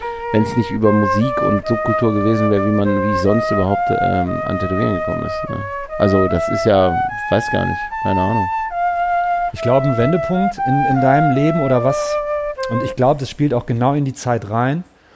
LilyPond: \new Staff \with { instrumentName = "flute" } { \time 4/4 \tempo 4 = 148 ais'2 c''4 d''4 | dis''4 d''2 c''4 | dis''4 f''4. dis''4.~ | dis''4. cis''4 dis''4 e''8~ |
e''8 fis''4 gis''2 a''8~ | a''4. f''2 e''8~ | e''4. f''8 g''4 f''4 | e''4 d''2 c''4 | }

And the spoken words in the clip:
wenn es nicht über Musik und Subkultur gewesen wäre, wie man, wie ich sonst überhaupt ähm, an Tätowieren gekommen ist. Ne? Also das ist ja, weiß gar nicht, keine Ahnung. Ich glaube, ein Wendepunkt in, in deinem Leben oder was, und ich glaube, das spielt auch genau in die Zeit rein,